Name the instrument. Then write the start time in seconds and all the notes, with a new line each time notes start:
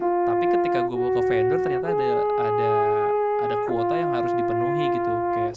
horn
0.00 F4
0.92 F#4
1.84 G#4
3.68 F4